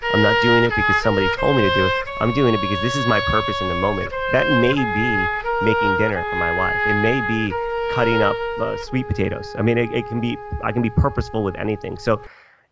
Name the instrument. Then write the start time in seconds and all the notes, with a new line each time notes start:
oboe
0.02 A#4
0.69 G#4
1.02 A#4
1.37 C5
2.05 C#5
4.11 C5
4.75 G#4
5.44 A#4
6.13 G#4
7.50 A#4
8.86 G#4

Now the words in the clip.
I'm not doing it because somebody told me to do it. I'm doing it because this is my purpose in the moment. That may be making dinner for my wife, it may be cutting up uh, sweet potatoes. I mean, it, it can be, I can be purposeful with anything. So